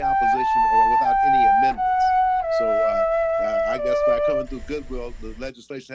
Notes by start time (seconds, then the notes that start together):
0.00 G5
0.35 A5
1.04 G5
1.75 F#5
2.42 E5
3.77 D5